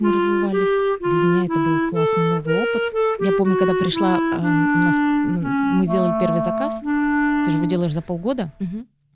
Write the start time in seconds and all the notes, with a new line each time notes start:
0.00 F4
0.49 G4
1.00 F4
1.45 E4
1.92 A4
2.44 A#4
2.92 A4
3.18 G4
3.42 F#4
3.91 E4
4.40 D4
5.39 C#4
5.84 A3
6.82 D4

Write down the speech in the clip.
мы развивались. Для меня это был классный новый опыт. Я помню, когда пришла, э, у нас мы сделали первый заказ. Ты же его делаешь за полгода Мгм.